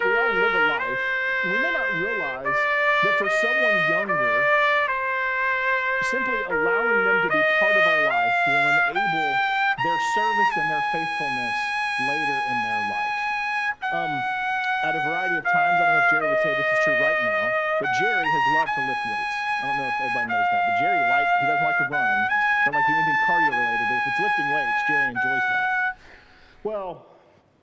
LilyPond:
\new Staff \with { instrumentName = "trumpet" } { \time 4/4 \tempo 4 = 74 ais'4 c''2 d''4 | dis''4 d''4 c''2 | ais'4 dis''4 f''4 g''4 | ais''4 gis''2.~ |
gis''4 fis''2 f''4 | dis''2 fis''8 ais''8 gis''4~ | gis''4 f''2 fis''8 gis''8 | a''4 gis''2 fis''4 | }